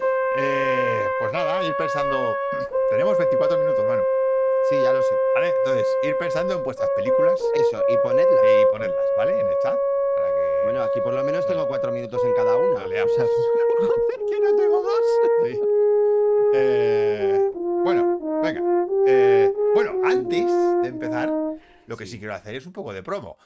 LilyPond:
\new Staff \with { instrumentName = "horn" } { \time 4/4 \tempo 4 = 89 c''2 cis''2 | c''1~ | c''2 cis''8 c''8 ais'8 cis''8 | c''4 cis''2.~ |
cis''2 b'4 ais'4~ | ais'4 gis'4 ais'4 gis'4~ | gis'4. g'8 f'4 dis'8 f'8 | g'4 gis'8 fis'8 f'4 dis'4 | }